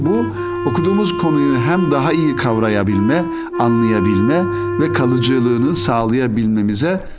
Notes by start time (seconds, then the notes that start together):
0.00 E4
0.33 F4
2.86 E4
3.49 F4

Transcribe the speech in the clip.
Bu okuduğumuz konuyu hem daha iyi kavrayabilme, anlayabilme ve kalıcılığını sağlayabilmemize